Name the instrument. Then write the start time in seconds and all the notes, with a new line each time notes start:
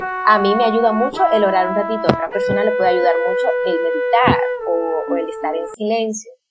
trombone
0.00 F#4
1.15 E4
2.31 B4
4.59 A4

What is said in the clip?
a mí me ayuda mucho el orar un ratito, a otra persona le puede ayudar mucho el meditar o, o el estar en silencio